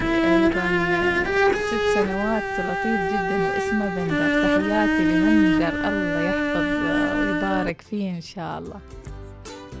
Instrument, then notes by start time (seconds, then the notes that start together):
cello
0.00 E4
0.53 F4
1.25 G4
1.53 G#4
2.05 G4
4.09 D4
4.61 D#4
5.62 D4